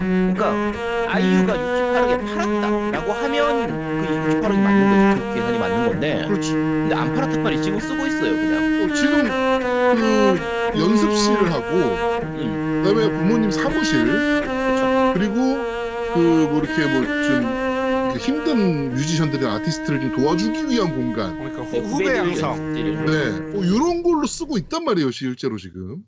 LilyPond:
\new Staff \with { instrumentName = "cello" } { \time 4/4 \tempo 4 = 81 fis8 gis8 ais8 fis8 b4 gis4 | ais4 dis4 g4 ais4 | dis2~ dis8 dis'4. | d'8 c'8 b8 c'8 ais8 gis4 ais8~ |
ais8 dis2 dis'8 d'8 c'8~ | c'8 ais2 dis'8 d'8 c'8~ | c'8 ais4 dis'2~ dis'8~ | dis'2 dis2 | }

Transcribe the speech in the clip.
그러니까 아이유가 68억에 팔았다라고 하면 그 68억이 맞는 거지. 그 계산이 맞는 건데. 그렇지. 근데 안 팔았단 말이 지금 쓰고 있어요, 그냥. 어, 지금 그 연습실을 하고 음, 그다음에 부모님 사무실 그렇죠. 그리고 그 뭐 이렇게 뭐좀 그 힘든 뮤지션들이나 아티스트를 좀 도와주기 위한 공간. 그러니까 후, 네, 후배 양성. 이런 거. 네. 뭐 이런 걸로 쓰고 있단 말이에요, 실제로 지금.